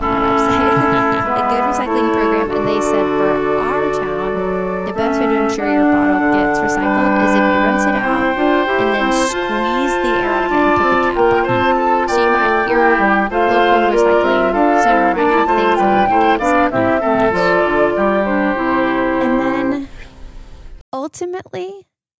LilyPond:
<<
  \new Staff \with { instrumentName = "flute" } { \time 4/4 \tempo 4 = 97 a'2 b'4 cis''4 | d''1 | e''4 fis''2 g''4~ | g''2. a''4~ |
a''2 g''8 a''4 g''8~ | g''4. f''4 d''8 e''8 f''8~ | f''8 a''4 g''4 f''8 e''4 | d''4. c''2~ c''8 | }
  \new Staff \with { instrumentName = "oboe" } { \time 4/4 e'2. a'4~ | a'1~ | a'2. b'4~ | b'4 c''2.~ |
c''4 d''4 ais'8 c''8 a'8 d''8~ | d''8 g'4 c''4 ais'4 a'8~ | a'8 d''8 c''8 b'8 c''8 d''8 g'8 a'8~ | a'4 g'2. | }
  \new Staff \with { instrumentName = "clarinet" } { \time 4/4 cis'2 b4 e'4 | fis'1 | cis'4 d'2.~ | d'4 e'8 f'8 g'8 e'8 f'4~ |
f'1~ | f'8 e'4 f'2~ f'8 | e'8 d'16 e'16 f'4 e'8 d'8 e'8 c'8 | f'4. d'8 e'2 | }
  \new Staff \with { instrumentName = "bassoon" } { \time 4/4 a2 gis4 a4 | d2. fis4 | a4 d'4 d4 g4~ | g4 c'8 d'8 e'8 c'8 f'4~ |
f'8 e'8 d'8 c'8 ais8 c'4 ais8 | a8 ais8 g8 a4 ais8 c'8 d'8 | c'8 ais8 a8 g8 a8 b8 c'8 a8 | f8 d8 g4 c2 | }
>>